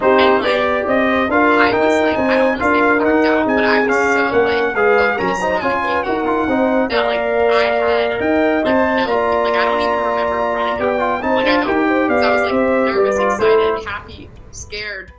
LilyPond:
<<
  \new Staff \with { instrumentName = "trumpet" } { \time 4/4 \tempo 4 = 139 c''4 d''4 dis''4 f''4 | g''4 gis''4 f''4 fis''4 | gis''4 f''4 fis''4 f''4 | ais''4 gis''4 fis''2 |
f''2. g''4 | a''4 ais''2.~ | ais''4 g''4 a''4 g''4 | f''4 e''4 d''4 c''4 | }
  \new Staff \with { instrumentName = "horn" } { \time 4/4 g'4 d''4. c''8 ais'4~ | ais'4 c''4 ais'2 | gis'2 ais'4 b'4 | ais'8 c''8 cis''8 b'8 ais'4 c''4 |
d''2. dis''4~ | dis''4 d''2.~ | d''2 c''4 ais'8 c''8 | d''4 c''4 b'4 a'4 | }
  \new Staff \with { instrumentName = "trombone" } { \time 4/4 dis'4 g'2 f'4 | dis'2 f'4 dis'4~ | dis'4 cis'2 gis'4 | cis'8 dis'8 f'4 fis'8 f'8 dis'4 |
ais'1 | c''4 f'2.~ | f'4 g'8 f'8 dis'8 f'8 g'4~ | g'2~ g'8 f'8 e'4 | }
  \new Staff \with { instrumentName = "tuba" } { \time 4/4 c'4 b4 c'4 d'4 | dis'4 c'4 d'4 dis'4 | c'4 cis'4 ais4 gis4 | fis4 cis'4 dis'4 c'4 |
ais2. dis'4 | c'4 ais2.~ | ais4 b4 c'8 d'8 dis'4 | b4 c'4 g4 a4 | }
>>